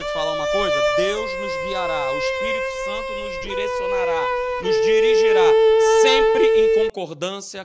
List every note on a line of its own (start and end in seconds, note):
0.00 1.14 D5
1.14 3.45 C5
3.48 4.63 B4
4.63 6.90 A4